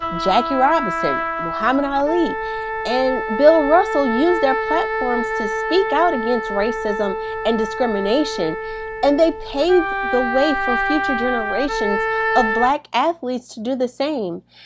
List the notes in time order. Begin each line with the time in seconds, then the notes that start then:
0.00 E4
2.05 A4
9.67 G4
11.67 A4